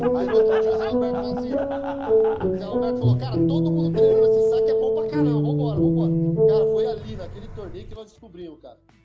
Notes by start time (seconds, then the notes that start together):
0.00 B3
0.29 A3
0.90 B3
1.50 C#4
2.07 A3
2.41 F#3
2.71 B3
3.02 B2
3.33 E3
3.94 A3
5.12 D3
5.76 E3
6.36 A3